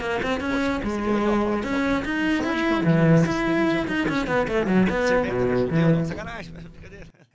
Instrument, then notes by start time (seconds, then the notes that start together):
cello
0.00 A#3
0.22 C4
0.40 C#4
0.83 G#3
1.63 C#4
2.05 D#4
2.44 E4
2.84 E3
3.26 E4
3.87 D#4
4.08 C#4
4.27 B3
4.47 A3
4.66 F#3
4.89 B3
5.28 B2
5.69 E3